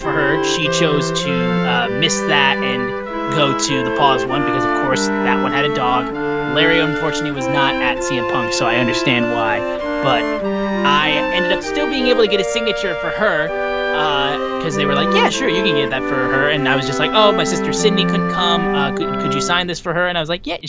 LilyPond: <<
  \new Staff \with { instrumentName = "oboe" } { \time 4/4 \tempo 4 = 98 c''2 f''4 d''4~ | d''4 e''4 c''4 d''4 | e''2 f''2 | g''4 a''2. |
c'''4 ais''4 a''4 g''4 | f''2 g''4 dis''4 | d''4 c''4 d''4 e''4~ | e''4 d''2 e''4 | }
  \new Staff \with { instrumentName = "horn" } { \time 4/4 g'4 c''2 b'4~ | b'2 a'8 g'8 f'4 | ais'4 a'2. | c''2. d''4~ |
d''2 c''4 ais'8 c''8 | d''2.~ d''8 c''8 | b'4 a'4 g'2 | a'2 g'2 | }
  \new Staff \with { instrumentName = "clarinet" } { \time 4/4 e'4 g'4 a'4 g'4~ | g'4 e'2 d'4~ | d'4. cis'8 d'2 | e'4 f'2. |
d'4 g'8 f'8 dis'8 f'8 g'8 gis'8 | ais'2 g'2~ | g'8 f'8 e'4 d'4 c'4~ | c'2 b4 g4 | }
  \new Staff \with { instrumentName = "cello" } { \time 4/4 c8 d8 e4 f4 g4~ | g4 gis4 a4 ais8 a8 | g4 a4 d4 d'4 | c'4 f'4 e'4 d'8 c'8 |
ais8 a8 g4 c'8 d'8 dis'4 | ais2 b4 c'4 | g4 a4 b4 c'8 b8 | a8 g8 f4 g4 c4 | }
>>